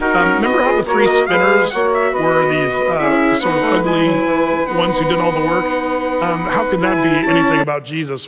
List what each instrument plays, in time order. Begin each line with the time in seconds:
0.00 bassoon D#4, viola D#4, saxophone F#4, trumpet A#4
0.18 bassoon C#4
0.42 bassoon B3, trumpet D#5
0.63 viola F4, saxophone G#4
0.85 bassoon A#3, viola F#4, saxophone A#4, trumpet C#5
1.04 trumpet D#5
1.26 bassoon G#3, viola G#4, saxophone B4, trumpet F5
1.69 bassoon A#3, viola F#4, saxophone C#5, trumpet F#5
1.93 trumpet E5
2.11 bassoon B3, saxophone B4, trumpet D#5
2.97 bassoon C#4, viola E4, saxophone G#4, trumpet E5
3.40 bassoon B3, viola D#4, saxophone B4, trumpet F#5
3.61 bassoon A3
3.82 bassoon G#3, viola E4, trumpet G#5
4.04 bassoon F#3
4.25 bassoon E3
4.66 bassoon B3, viola D#4, trumpet F#5
6.79 viola E4, bassoon E4, trumpet G#5
7.22 bassoon C#4, saxophone C#5, trumpet A5